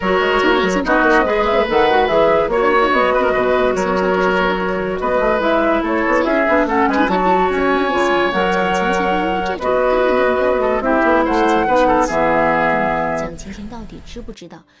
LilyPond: <<
  \new Staff \with { instrumentName = "flute" } { \time 4/4 \tempo 4 = 144 cis''2 dis''4. e''8 | fis''4 e''4 cis''4 dis''4~ | dis''4 cis''2. | dis''4 e''4 cis''4 e''4 |
fis''8 gis''8 a''4 gis''2 | fis''2. dis''4~ | dis''2 e''4 fis''4~ | fis''4 e''2. | }
  \new Staff \with { instrumentName = "oboe" } { \time 4/4 ais'2 fis'4 b'4~ | b'2 cis''4. b'16 ais'16 | b'4 ais'2. | b'2 a'4 gis'4 |
a'8 b'8 cis''2.~ | cis''2. b'4~ | b'4. a'8 g'4 c''4 | b'8 a'8 gis'2. | }
  \new Staff \with { instrumentName = "clarinet" } { \time 4/4 fis'2 dis'4 gis'4 | a'8 fis'8 gis'4 fis'2~ | fis'1~ | fis'4 e'2~ e'8 d'8 |
cis'4 fis'2 f'4 | ais'2. fis'4~ | fis'2 e'2 | dis'4 b2. | }
  \new Staff \with { instrumentName = "bassoon" } { \time 4/4 fis8 gis8 ais8 fis8 b8 ais8 gis4 | dis4 e4 ais4 b4 | b,4 fis2. | b8 a8 gis4 a8 b8 cis'8 b8 |
a8 gis8 fis4 cis'4 cis4 | fis2. b4~ | b2 c'8 b8 a4 | b4 e2. | }
>>